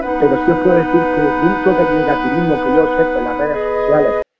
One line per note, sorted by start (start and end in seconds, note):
0.00 4.22 B3
0.00 3.48 D#4
0.00 4.22 B4
0.00 3.48 F#5
3.48 4.22 G#4
3.48 4.22 D#5